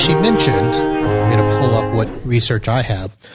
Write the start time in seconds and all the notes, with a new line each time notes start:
0.00 D#3 A#3 D#4 G4
1.04 G#2 C4 G#4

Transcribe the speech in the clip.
she mentioned, I'm going to pull up what research I have.